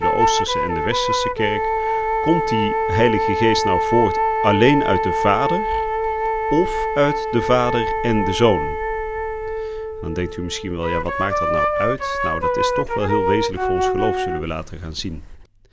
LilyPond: \new Staff \with { instrumentName = "flute" } { \time 4/4 \tempo 4 = 133 a'4 b'8 a'8 b'4 a'4~ | a'1~ | a'1~ | a'1~ |
a'1~ | a'1 | b'8 cis''8 d''4. cis''4 b'8~ | b'8 ais'16 gis'16 ais'4 fis'2 | }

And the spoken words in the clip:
de Oosterse en de Westerse kerk. Komt die Heilige Geest nou voort alleen uit de Vader of uit de Vader en de Zoon? En dan denkt u misschien wel, ja, wat maakt dat nou uit? Nou, dat is toch wel heel wezenlijk voor ons geloof, zullen we later gaan zien.